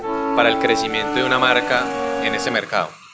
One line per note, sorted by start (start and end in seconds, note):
0.00 0.86 C#4
0.00 0.87 E4
0.00 1.29 A4
0.00 0.45 A5
0.46 0.87 G5
0.86 1.71 D4
0.86 1.73 D4
0.86 2.57 F#5
1.34 1.73 B4
1.73 2.57 A#3
1.73 2.57 C#4
1.73 2.57 C#5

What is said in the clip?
para el crecimiento de una marca en ese mercado?